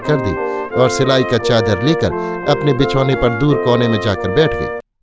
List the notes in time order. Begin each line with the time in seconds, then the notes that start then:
0.00 C4 D#4 G4 C5
0.34 A#3 D4
0.69 A3 C4 F4 F5
1.03 D#5
1.38 A#3 D5
2.06 F3 A3 C5
2.43 G3 A#3
2.75 A3 C4 F5
3.11 A#3 C#4
3.46 A3 C4 D#5
4.12 A#3 D5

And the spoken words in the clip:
कर दी और सिलाई का चादर लेकर अपने बिछौने पर दूर कोने में जाकर बैठ गई।